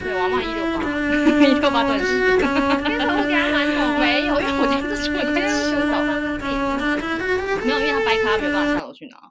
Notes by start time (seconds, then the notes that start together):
0.01 F#4
0.41 E4
0.83 D4
1.62 C#4
1.99 F#4
2.43 C#4
2.79 D4
4.40 C#4
4.79 D4
6.40 C#4
6.79 D4
7.00 E4
7.19 F#4
7.39 G4
7.59 A4
8.39 D4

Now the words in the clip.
对，我阿嬷一六八，一六八断食。为什么不给他馒头？没有，因为我今天这出门快迟到。你就用熊猫帮他点就好了。没有，因为他掰咖，没有办法下楼去拿。